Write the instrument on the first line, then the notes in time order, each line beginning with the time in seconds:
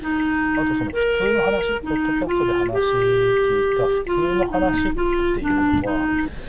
clarinet
0.00 D#4
0.92 A#4
1.82 D#4
2.26 F4
2.72 G4
4.05 F4
4.49 D#4
4.94 F4
5.40 D4
5.83 D#4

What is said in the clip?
あとその普通の話ポッドキャストで話聞いた普通の話っていうのは